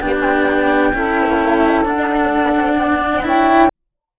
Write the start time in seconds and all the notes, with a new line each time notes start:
0.00 B3 D4 G4 G5
0.93 C#4 E4 A4
1.84 D4 F#5
2.76 D5
3.22 E4 C#5 G5